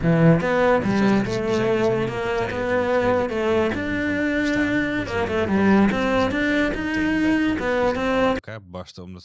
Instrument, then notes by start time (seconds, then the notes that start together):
cello
0.02 E3
0.40 B3
0.83 G3
1.25 A3
2.07 A#3
2.50 B3
3.29 A3
3.74 D4
5.06 A#3
5.27 A3
5.48 G3
5.91 C4
6.31 D4
6.74 D#4
7.59 B3
7.95 C4